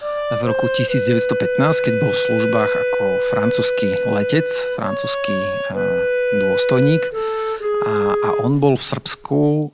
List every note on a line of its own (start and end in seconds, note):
0.00 0.44 D5
0.44 0.88 C5
0.88 4.80 B4
4.82 5.74 C#5
5.74 7.12 B4
7.12 7.58 A4
7.59 8.52 G#4